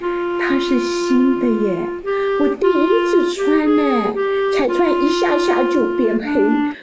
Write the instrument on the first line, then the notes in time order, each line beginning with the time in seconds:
clarinet
0.00 F4
2.03 G4
2.60 F4
3.35 G4
3.62 G#4
4.13 G4
4.66 F4
6.21 D4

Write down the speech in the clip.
它是新的耶，我第一次穿呢，才穿一下下就变黑，